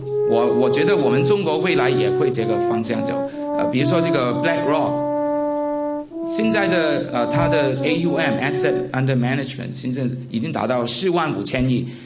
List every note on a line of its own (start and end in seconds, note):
0.00 1.41 G#4
1.45 2.36 F#4
2.36 2.83 F4
2.84 3.31 C#4
3.31 3.75 D4
3.75 4.22 E4
4.22 6.09 D4
6.10 7.04 E4
7.06 7.73 D4
7.73 7.85 C#4
7.85 7.96 B3
7.96 8.42 C#4
8.42 8.89 F#4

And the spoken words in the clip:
我我觉得我们中国未来也会这个方向走。呃，比如说这个 BlackRock，现在的呃它的 AUM Asset Under Management 现在已经达到四万五千亿。